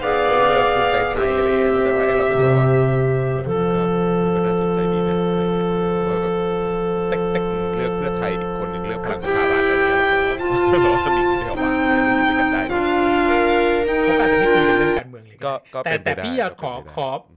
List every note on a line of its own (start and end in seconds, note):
0.00 1.15 B3
0.00 1.16 G#4
0.00 1.18 D5
0.00 1.15 F5
1.16 2.34 C4
1.16 3.44 G4
1.16 13.27 C5
1.16 3.46 E5
2.34 3.46 C3
3.44 9.23 F3
3.44 9.21 A4
3.44 9.21 F5
9.21 10.39 E4
9.21 10.38 G4
9.21 10.37 G5
10.38 11.52 F4
10.38 11.54 F4
10.38 11.54 A5
11.52 12.69 C4
11.52 12.68 D#4
11.52 12.69 G5
12.68 13.86 D4
12.68 13.83 F4
12.68 13.84 F5
13.27 14.99 A#4
13.84 14.42 D#4
13.84 14.43 D#4
13.84 14.99 G5
14.42 14.99 D4
14.42 14.99 F4